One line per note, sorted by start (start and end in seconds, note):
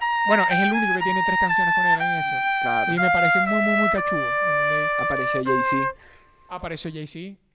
0.00 0.50 A#5
0.50 0.72 G5
0.72 0.97 G#5
1.00 1.49 A#5
1.49 1.98 A5
1.99 2.97 G5
2.97 3.46 F5
3.46 3.96 E5
3.96 5.45 D5
5.45 5.95 C5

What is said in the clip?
bueno, es el único que tiene tres canciones con él en eso. Claro. Y me parece muy, muy, muy cachudo, ¿me entendéis? Apareció Jay-Z. Apareció Jay-Z